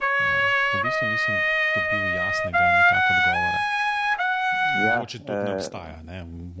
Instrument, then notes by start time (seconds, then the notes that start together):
trumpet
0.00 C#5
0.83 D#5
2.52 F5
2.93 F#5
3.33 G#5
4.18 F#5